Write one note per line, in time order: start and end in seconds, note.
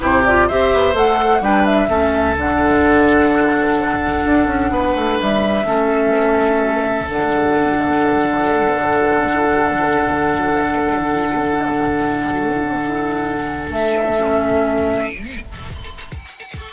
0.00 0.49 C3
0.00 0.23 E4
0.00 0.47 G4
0.00 0.23 C5
0.25 0.50 F4
0.25 0.48 D5
0.47 0.73 C4
0.47 0.94 G4
0.47 1.42 C5
0.47 0.95 E5
0.73 0.94 B3
0.94 1.41 A3
0.94 1.41 A4
0.94 1.43 F#5
1.41 1.88 G3
1.41 1.88 D4
1.41 1.88 B4
1.41 1.65 G5
1.65 2.36 E5
1.88 2.36 A3
1.88 2.35 C#4
1.88 4.72 A4
2.37 4.25 D3
2.37 5.65 D4
2.37 5.21 F#5
4.25 4.46 D4
4.46 4.70 C#4
4.70 4.94 B3
4.70 5.67 B4
4.95 5.18 A3
5.21 5.64 G3
5.21 7.09 E5
5.64 7.06 A3
5.64 7.07 C#4
5.64 15.12 A4
7.09 13.69 D3
7.09 14.18 D4
7.09 13.70 F#5
13.69 15.10 A3
13.69 15.12 E5
14.18 15.12 C#4